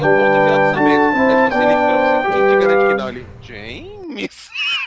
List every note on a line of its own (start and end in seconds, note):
0.00 0.77 G3
0.00 0.75 D4
0.00 0.75 B4
0.00 0.75 G5
0.75 1.13 D4
0.75 1.12 F#4
0.75 1.12 A4
0.75 1.50 A5
1.12 1.51 C4
1.12 1.50 E4
1.12 1.50 C5
1.50 2.27 B3
1.50 2.23 D4
1.50 1.88 D5
1.50 2.62 G5
1.88 2.25 C5
2.23 3.03 G3
2.23 2.98 G4
2.23 3.04 B4
2.64 3.01 F5